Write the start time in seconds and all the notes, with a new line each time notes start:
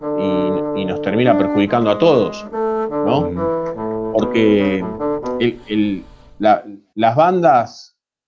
0.00 D3
1.23 D4
1.67 G#3
2.51 A3
2.88 D3
3.34 E3
3.73 A2
4.17 B2
4.57 C#3
4.79 A2
4.98 D3
5.21 B2